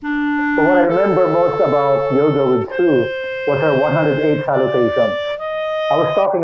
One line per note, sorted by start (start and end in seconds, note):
0.02 0.87 D4
0.87 2.66 A4
2.70 4.49 C5
4.51 5.38 D5
5.38 6.26 D#5